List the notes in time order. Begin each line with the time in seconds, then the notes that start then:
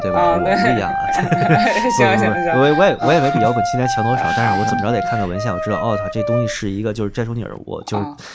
0.00 D5
0.38 F5
0.81 G5
1.27 F5
1.67 A#5
2.12 G5
2.97 F5
3.79 G5
4.85 F5
5.31 D#5
6.14 D5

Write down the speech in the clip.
对吧？我啊对不一样啊。行行行，我也我也我也没比摇滚青年强多少，但是我怎么着得看看文献，我知道，哦他，这东西是一个就是摘除你耳蜗，就是啊